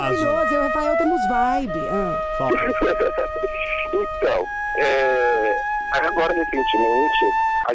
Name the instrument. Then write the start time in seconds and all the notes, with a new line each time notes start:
flute
0.02 D#5
0.84 E5
1.05 F#5
1.66 D#5
4.37 G#5
6.54 A5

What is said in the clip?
maravilhoso. Eu e o Rafael temos vibe. Ah. Fala. então, é, agora recentemente, a